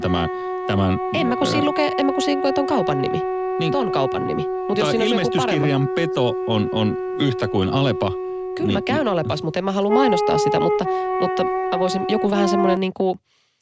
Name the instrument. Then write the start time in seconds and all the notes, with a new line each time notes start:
saxophone
0.00 F#4
9.87 G#4
10.81 F#4
12.31 F4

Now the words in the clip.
tämä, tämän... en mä kun siinä lukee, en mä kun siinä lukee ton kaupan nimi. Niin. Niin. Ton kaupan nimi. Mutta jos siinä ilmestyskirjan peto on, on yhtä kuin Alepa. Kyllä mä käyn Alepas, mutta en mä halua mainostaa sitä, mutta, mutta mä voisin joku vähän semmoinen niin kuin,